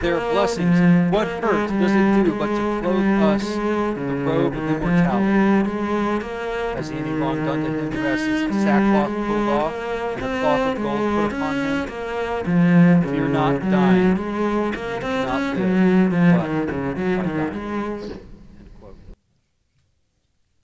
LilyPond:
\new Staff \with { instrumentName = "cello" } { \time 4/4 \tempo 4 = 106 ais4 f4 ais8 gis8 g4 | gis4 g4 gis4 cis4 | dis8 f8 g4 gis4 ais4 | dis2 dis'4 g4 |
gis4 ais4 c'4 gis4 | cis'4 ais4 f4 cis4 | fis4 gis4 ais8 c'8 cis'8 fis8~ | fis8 f8 dis8 cis8 fis8 dis8 gis4 | }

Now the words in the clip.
their blessings? What hurt does it do but to clothe us with the robe of immortality? Has he any wrong done to him who has his sackcloth pulled off and a cloth of gold put upon him? Fear not dying, ye who cannot live but by dying. End quote.